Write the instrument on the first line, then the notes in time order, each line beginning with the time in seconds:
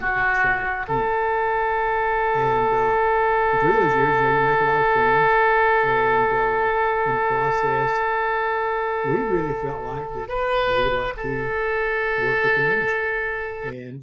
oboe
0.00 F#4
0.88 A4
10.28 B4
11.16 A4